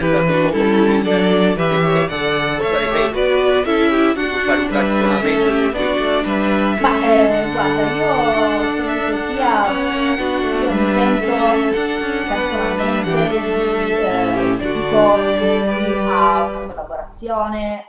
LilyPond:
<<
  \new Staff \with { instrumentName = "violin" } { \time 4/4 \tempo 4 = 115 b'4 a'4 d''4 e''4 | fis''4 e''4 d''4 e''4 | fis''4 e''2 d''4 | e''2 fis''2~ |
fis''4 e''8 fis''2~ fis''8~ | fis''8 e''2 fis''4.~ | fis''8 e''8 fis''16 g''16 e''2~ e''8 | d''1 | }
  \new Staff \with { instrumentName = "violin" } { \time 4/4 g'8 fis'8 e'4 a'4 b'8 cis''8 | d''4 cis''4 b'4 a'8 g'8 | fis'4 b'4 a'8 g'8 fis'4 | b'4 a'2.~ |
a'2~ a'8 cis''4 fis'8~ | fis'8 b'4 a'2 b'8~ | b'4 g'8 a'2 g'8 | fis'4 g'8 a'8 b'2 | }
  \new Staff \with { instrumentName = "viola" } { \time 4/4 e'8 d'8 cis'4 d'4 g'4 | a'4. g'8 fis'4 e'4 | d'2 cis'4 d'4~ | d'4 cis'4 d'2~ |
d'2~ d'8 cis'4 d'8~ | d'4. cis'4 d'4.~ | d'2. cis'4 | d'2 g'2 | }
  \new Staff \with { instrumentName = "cello" } { \time 4/4 e4 g4 fis4 e4 | d4 a4 b4 cis'4 | d'4 g4 a4 b8 a8 | g4 a4 d2 |
d'2 cis'8 b8 ais8 b8 | a8 g4 a4 d'8 cis'8 b8 | a8 g8 e8 a4. a,4 | d4 g2. | }
>>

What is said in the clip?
entrato un poco più nel, nel tecnico. Cosa ne pensi se vuoi, se vuoi fare un ragionamento su questo? Ma eh, guarda, io comunque sia, io mi sento personalmente di, eh, se dico di sì a una collaborazione,